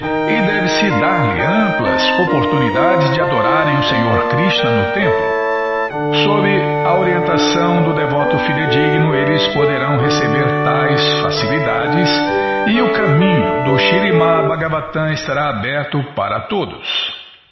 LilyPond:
<<
  \new Staff \with { instrumentName = "trumpet" } { \time 4/4 \tempo 4 = 132 g''2 f''4 g''4 | a''4 ais''2 a''4~ | a''2 g''4 a''4~ | a''4 fis''2.~ |
fis''2 g''4 fis''4 | e''2 d''2~ | d''4 e''4 fis''4 g''4 | e''4 d''8 e''2~ e''8 | }
  \new Staff \with { instrumentName = "horn" } { \time 4/4 ais'1 | c''4 ais'4 c''2 | d''2. cis''4~ | cis''4 a'2.~ |
a'2 b'4 fis'4 | b'4 a'2.~ | a'2. b'4 | a'2 b'4 a'8 g'8 | }
  \new Staff \with { instrumentName = "trombone" } { \time 4/4 dis'2 f'4 dis'4~ | dis'4 f'4 c'4 f'4~ | f'2 ais'4 e'4~ | e'4 d'2.~ |
d'1~ | d'4 cis'4 fis'2~ | fis'4 e'4 d'2 | cis'4 d'2 cis'4 | }
  \new Staff \with { instrumentName = "tuba" } { \time 4/4 dis4 dis'4 d'4 cis'4 | c'4 d'4 e'4 f'8 e'8 | d'8 c'8 ais2 a4~ | a4 d2. |
d'4 cis'4 b4 a4 | g4 a4 d2~ | d4 cis'4 d'4 g4 | a8 g8 fis4 g4 a4 | }
>>